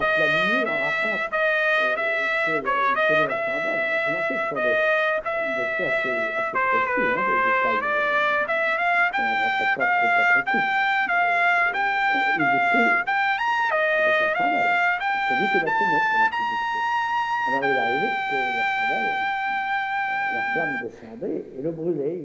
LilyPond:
\new Staff \with { instrumentName = "trumpet" } { \time 4/4 \tempo 4 = 92 dis''4 e''4 dis''4 e''4 | cis''8 dis''8 e''2 dis''4 | e''2 c''8 b'8 c''4 | d''4 e''8 f''8 g''4 f''4 |
g''4 f''4 g''4 f''4 | g''8 ais''8 dis''4 f''4 g''4 | a''4 ais''2 g''4~ | g''1 | }